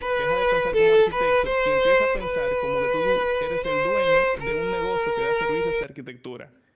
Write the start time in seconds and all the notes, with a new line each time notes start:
0.01 B4
0.73 A4
1.11 B4
1.45 C5
2.20 B4
3.63 C5
4.40 A#4